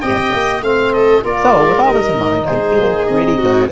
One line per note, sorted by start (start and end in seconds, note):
0.00 0.32 C4
0.00 0.62 G4
0.00 0.62 D#5
0.00 0.61 G5
0.32 0.61 A#3
0.61 1.22 A3
0.61 1.23 C4
0.61 0.93 F5
0.61 0.92 F5
0.92 1.23 A4
0.92 1.23 D#5
1.23 1.55 A#3
1.23 1.83 F4
1.23 2.46 A#4
1.23 1.84 D5
1.55 1.85 G#3
1.83 2.16 G3
1.83 3.67 D#4
1.83 2.45 D#5
2.16 2.46 D#3
2.45 2.79 G#3
2.45 3.37 G#4
2.45 3.06 C5
2.80 3.08 A#3
3.06 3.68 C4
3.06 3.67 D#5
3.37 3.68 F#4